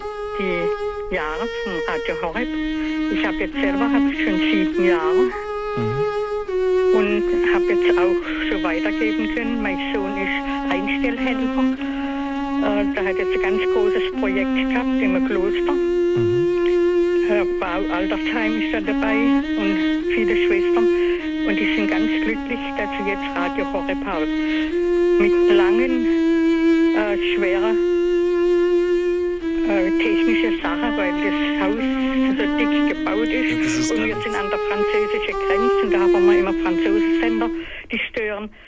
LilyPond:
\new Staff \with { instrumentName = "viola" } { \time 4/4 \tempo 4 = 51 gis'4 ais'4 dis'4 cis'8 dis'8 | f'16 fis'16 gis'4 fis'8 f'4 dis'4 | cis'4. c'8 cis'4 fis'4 | c'4 f'2 dis'4 |
cis'8 dis'8 f'4 dis'4 cis'4~ | cis'8 dis'8 f'4 e'4 f'4~ | f'4 e'4 d'4 c'8 d'8 | dis'4 gis'4 g'8 f'8 e'4 | }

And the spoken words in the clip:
die Jahre vom Radio Horeb. Ich habe jetzt selber hab ich schon sieben Jahre mhm. und habe jetzt auch so weitergeben können. Mein Sohn ist Einstellhelfer. Äh, da hat jetzt ein ganz großes Projekt gehabt im Kloster. Mhm. Äh, war Altersheim ist dann dabei und viele Schwestern. Und die sind ganz glücklich, dass sie jetzt Radio Horeb haben. Mit langen, äh, schweren äh, technische Sache, weil das Haus so dick gebaut ist. Ja, ist und wir sind an der französischen Grenze und da haben wir immer Franzosensender, die stören.